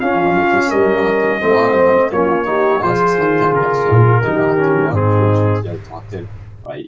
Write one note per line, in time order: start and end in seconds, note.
0.00 0.71 C#4
0.00 1.40 C#4
0.00 0.68 F4
0.00 0.70 F5
0.68 1.42 G3
0.68 1.38 A#4
0.68 2.11 D#5
1.40 2.11 A3
1.40 2.11 C4
1.40 2.11 C5
2.11 2.82 A#3
2.11 2.45 C#4
2.11 2.46 F4
2.11 2.82 C#5
2.45 2.80 D#4
2.45 2.82 G4
2.81 3.17 F3
2.81 4.22 F4
2.81 4.21 G#4
2.81 3.53 C5
3.17 3.51 D#3
3.51 3.86 C#3
3.51 4.95 A#4
3.90 4.23 A#2
4.21 4.91 D#3
4.21 4.57 D#4
4.21 4.92 G4
4.57 4.92 C#4
4.91 5.62 G#2
4.91 5.63 C4
4.91 5.63 D#4
4.91 5.65 G#4